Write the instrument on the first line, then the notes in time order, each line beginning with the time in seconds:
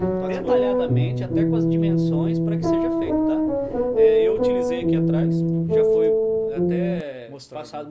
tuba
0.00 F#3
0.47 B3
0.88 B2
1.30 E3
2.63 E4
3.09 D#4
3.47 C#4
3.73 B3
3.94 A3
4.38 B3
4.81 E3
5.69 A3
6.56 F3